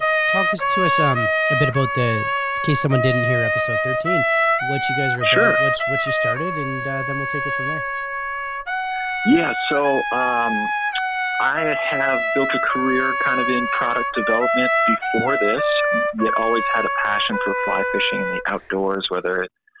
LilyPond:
\new Staff \with { instrumentName = "trumpet" } { \time 4/4 \tempo 4 = 104 dis''4 cis''4 dis''4 cis''4~ | cis''4 dis''2 e''4 | fis''4 dis''4 e''8 dis''8 cis''4~ | cis''2. fis''4~ |
fis''4 gis''2 fis''4 | e''2 cis''2~ | cis''8 d''8 e''4 fis''8 e''8 d''4 | cis''2 b'2 | }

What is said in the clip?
talk to us um a bit about the in case someone didn't hear episode 13 what you guys are about sure. what what you started and uh, then we'll take it from there yeah so um I have built a career kind of in product development before this, yet always had a passion for fly fishing in the outdoors, whether it,